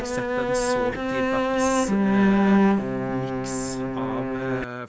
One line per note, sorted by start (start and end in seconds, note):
0.00 0.92 B3
0.95 1.87 C4
1.87 2.78 G3
2.78 4.62 C3